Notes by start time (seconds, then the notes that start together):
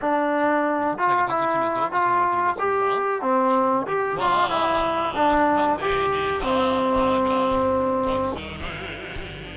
0.01 D4
0.98 F4
1.29 E4
1.91 F4
2.58 G4
3.21 C4
3.87 G4
4.19 F4
4.49 E4
5.15 D4
5.81 G4
6.42 C4